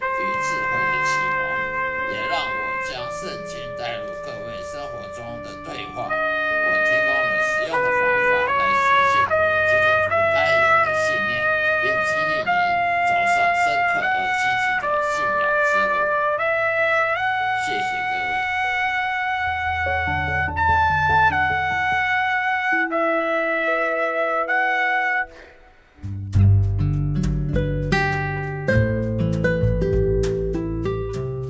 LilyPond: \new Staff \with { instrumentName = "trumpet" } { \time 4/4 \tempo 4 = 76 c''2.~ c''8. d''16~ | d''2.~ d''8. dis''16~ | dis''4.~ dis''16 b'4 cis''4 dis''16~ | dis''8. e''4 dis''2 f''16~ |
f''4.~ f''16 fis''4 d''4~ d''16~ | d''8. e''4 fis''2~ fis''16~ | fis''2 a''4 fis''4~ | fis''4 e''2 fis''4 | }